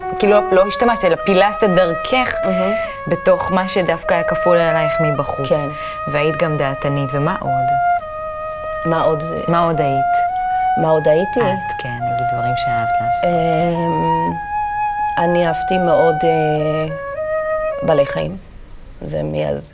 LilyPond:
\new Staff \with { instrumentName = "flute" } { \time 4/4 \tempo 4 = 105 fis'4 cis''4 dis''2 | e''4 cis''2 dis''4 | e''4 dis''2.~ | dis''4 f''4 dis''2~ |
dis''4 f''4 fis''4 gis''4~ | gis''4 f''2. | ais''4 gis''2 fis''4~ | fis''4 dis''8 cis''8 dis''4 cis''4 | }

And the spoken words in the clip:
כאילו, לא, לא השתמשת, אלא פילסת את דרכך בתוך מה שדווקא היה כפול עלייך מבחוץ. כן. והיית גם דעתנית, ומה עוד? מה עוד, מה עוד היית? מה עוד הייתי? את, כן, נגיד דברים שאהבת לעשות. אמ, אני אהבתי מאוד אה, בעלי חיים. זה מאז